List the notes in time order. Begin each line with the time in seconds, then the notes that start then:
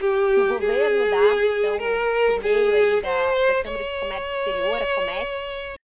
0.00 G4
0.60 G#4
1.79 A#4
2.42 G#4
3.03 C5
3.64 C#5